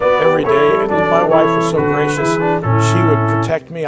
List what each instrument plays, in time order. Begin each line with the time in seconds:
0.00 trombone B3, tuba B3, horn F#4, trumpet D5
0.22 horn G4
0.43 tuba A3, trombone E4, horn A4, trumpet C#5
0.68 tuba G3
0.88 tuba F#3, trombone D4, trumpet D5
1.29 tuba E3, trombone E4, trumpet C#5
1.76 tuba D3, trombone F#4, trumpet B4
2.16 tuba E3, trombone E4, horn G#4
2.40 trombone D4
2.61 tuba A2, trombone C#4, horn E4, trumpet A4